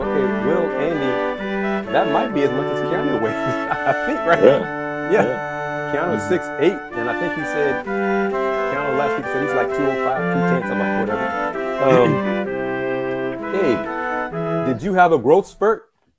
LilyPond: <<
  \new Staff \with { instrumentName = "clarinet" } { \time 4/4 \tempo 4 = 130 g'2 d''4. e''8 | cis''4 d''2 e''4 | fis''4 e''4 fis''2~ | fis''2. a''4 |
g''4 f''4 e''4 f''4 | g''8 f''8 e''4 f''4 g''4 | f''4 e''4 d''4 c''4~ | c''4 e''4 fis''4 e''4 | }
  \new Staff \with { instrumentName = "trumpet" } { \time 4/4 d'2 g'4 b'4 | a'1~ | a'1~ | a'2. d''4~ |
d''4 b'4 c''2 | d''4 c''8 e''8 d''8 c''8 b'4 | a'4 g'8 c''4 b'8 g'4~ | g'4 b'4 a'4 gis'4 | }
  \new Staff \with { instrumentName = "horn" } { \time 4/4 b8 a8 b8 c'8 d'4 g'4 | e'4 fis'2 e'4 | d'4 cis'4 d'2~ | d'2. f'4 |
d'4 g'2 a'4 | g'2 a'4 d'4 | c'8 d'8 e'16 f'16 g'4 f'8 e'4~ | e'2~ e'8 dis'8 e'4 | }
  \new Staff \with { instrumentName = "cello" } { \time 4/4 g4. a8 b4 g4 | a4 d2 cis'4 | d'4 a4 d2~ | d2. d'4 |
b4 g4 c'8 b8 a4 | b4 c'4 f4 g4 | a8 b8 c'4 g4 c4~ | c4 gis4 b4 e4 | }
>>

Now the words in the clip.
Okay, Will Andy, that might be as much as Keanu weighs. I think, right? Yeah. Yeah. yeah. Keanu's mm-hmm. six eight, and I think he said Keanu last week said he's like 205, 210, something like whatever. Um, Gabe, did you have a growth spurt